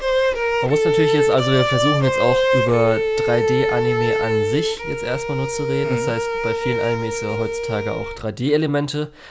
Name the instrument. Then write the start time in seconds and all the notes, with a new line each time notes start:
violin
0.00 C5
0.34 A#4
0.69 A4
1.37 D5
2.01 C5
2.71 A4
4.77 A#4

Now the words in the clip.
Man muss natürlich jetzt, also wir versuchen jetzt auch über 3D-Anime an sich jetzt erstmal nur zu reden. Mhm. Das heißt, bei vielen Animes ja heutzutage auch 3D-Elemente.